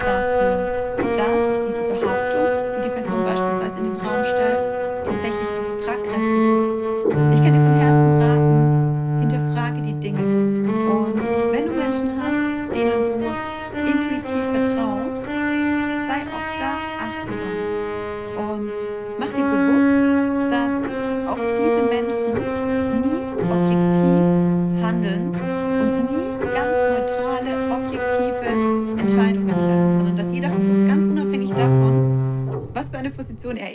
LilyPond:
\new Staff \with { instrumentName = "double bass" } { \time 4/4 \tempo 4 = 59 b4 ais4 b4 fis4 | b4 gis4 a4 d4~ | d2 g8 a8 ais8 c'8 | d'8 ais8 dis'8 d'8 c'4 d'4 |
dis'4 gis2 cis'4~ | cis'8 c'8 ais4 c'4 f4~ | f4 c'4 b4 c'8 b8 | a8 g8 f4 g4 c4 | }